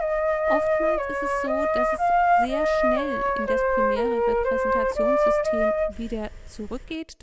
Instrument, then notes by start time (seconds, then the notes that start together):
flute
0.00 D#5
0.97 C#5
1.47 D#5
1.97 F5
2.48 D#5
2.96 C#5
3.46 C5
3.96 A#4
4.44 C5
4.95 D5
5.43 D#5